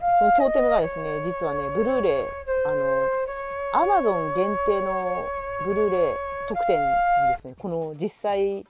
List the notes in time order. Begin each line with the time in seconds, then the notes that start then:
0.00 F5
0.39 D#5
0.81 C#5
2.46 C5
3.26 C#5
6.53 F5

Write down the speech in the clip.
このトーテムがですね実はねブルーレイあのアマゾン限定のブルーレイ特典にですねこの実際